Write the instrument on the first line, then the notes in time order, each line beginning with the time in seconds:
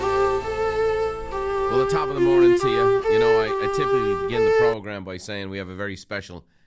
viola
0.00 G4
0.43 A4
1.31 G4
2.16 F4
2.59 G4
3.04 A4
3.46 G4
4.33 A4